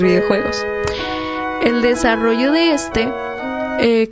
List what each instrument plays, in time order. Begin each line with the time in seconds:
0.00 tuba G#3, trombone G#4, horn B4, trumpet D#5
0.97 tuba D#4, trombone F#4, trumpet F#5
1.93 trombone E4, tuba E4, trumpet G#5
2.90 tuba A#3, horn C#5, trumpet F#5
3.39 tuba C4, trombone D#4, horn D#5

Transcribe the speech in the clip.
videojuegos. El desarrollo de este eh,